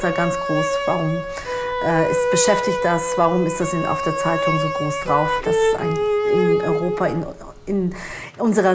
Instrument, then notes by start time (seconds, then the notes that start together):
violin
0.00 C#5
1.45 B4
3.61 C#5
5.06 B4
5.44 A4
5.78 G#4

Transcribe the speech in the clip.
da ganz groß? Warum äh, es beschäftigt das, warum ist das in, auf der Zeitung so groß drauf, dass es ein, in Europa, in, in unserer